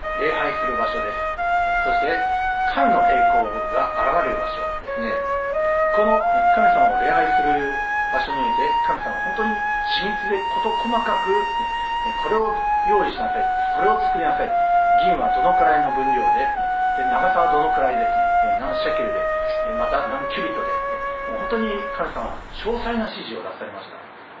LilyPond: \new Staff \with { instrumentName = "flute" } { \time 4/4 \tempo 4 = 87 dis''2 f''4 fis''4 | f''4 dis''2 cis''4 | dis''4 f''4 fis''4 gis''4 | ais''4 gis''2 ais''4~ |
ais''2 gis''4 fis''4~ | fis''4 f''4 fis''4 gis''4 | fis''2 f''4 dis''4~ | dis''4 cis''2. | }